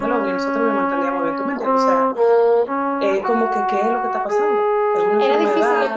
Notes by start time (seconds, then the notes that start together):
0.00 C#4
1.64 C4
2.15 A#3
2.65 C#4
3.23 F#4
4.28 G#4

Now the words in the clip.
Hello, ni nosotros mismos entendíamos bien. ¿Tú me entiendes? O sea, eh, como que, ¿qué es lo que está pasando? Es una Era difícil enfermedad.